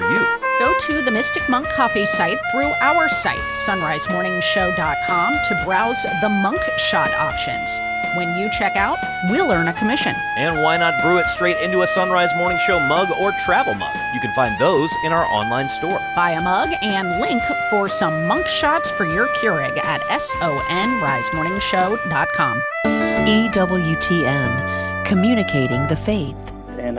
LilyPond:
\new Staff \with { instrumentName = "trumpet" } { \time 4/4 \tempo 4 = 74 ais'8 c''8 d''4 dis''4 f''4 | cis''4 dis''4 f''4 g''4 | dis''4 f''2 fis''4 | gis''4 f''4 dis''4 f''4 |
g''4 gis''4 ais''4 g''4~ | g''4 f''4 dis''4 d''4~ | d''4 c''2 d''4 | e''4 d''2 e''4 | }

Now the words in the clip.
you. Go to the Mystic Monk Coffee site through our site, sonrisemorningshow.com, to browse the monk shot options. When you check out, we'll earn a commission. And why not brew it straight into a Sonrise Morning Show mug or travel mug? You can find those in our online store. Buy a mug and link for some monk shots for your Keurig at sonrisemorningshow.com. EWTN, communicating the faith. And